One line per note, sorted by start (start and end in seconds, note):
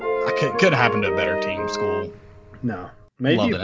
0.00 0.51 A3
0.00 1.03 F4
0.00 0.53 C5
0.00 0.25 F5
0.25 0.51 D#5
0.51 0.77 A#3
0.51 1.56 A#4
0.51 1.04 C#5
0.78 1.02 G#3
1.02 1.53 G3
1.02 2.05 D#4
1.02 1.55 D#5
1.56 2.08 G#3
1.56 2.07 G#4
1.56 2.08 C5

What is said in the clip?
I could could have happened to a better team school. No, maybe Loving you it.